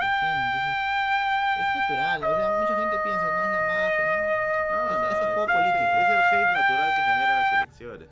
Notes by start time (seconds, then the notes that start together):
0.00 G5
2.21 D#5
5.47 F5
6.55 G5